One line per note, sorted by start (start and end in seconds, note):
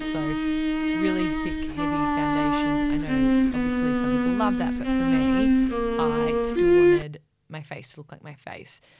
0.00 1.75 D#4
1.75 3.07 D4
3.07 3.51 C4
3.53 4.84 B3
4.84 5.71 C4
5.71 6.56 A#3
6.56 6.99 F4